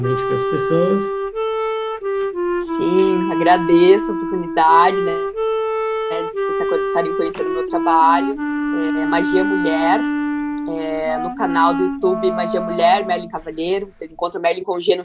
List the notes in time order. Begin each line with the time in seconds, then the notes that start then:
0.00 G4
1.32 A4
2.01 G4
2.32 F4
2.65 E4
4.66 G4
5.33 A4
6.33 G4
7.34 F#4
7.67 E4
8.00 C#4
8.34 D4
11.02 B3
11.34 C#4
11.99 A3